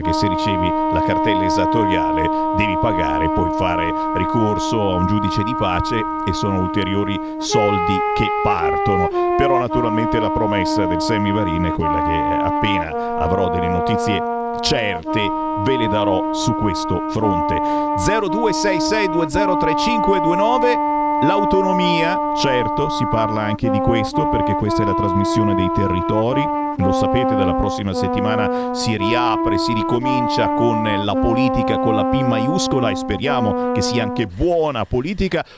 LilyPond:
\new Staff \with { instrumentName = "saxophone" } { \time 4/4 \tempo 4 = 56 dis'1~ | dis'2. gis'4 | g'8 f'8 dis'2 d'4 | ais2 dis'2 |
d'4 dis'4 d'2~ | d'2 c'8 d'8 e'4~ | e'8 d'8 c'4 b4 e'4 | d'4 c'2 b4 | }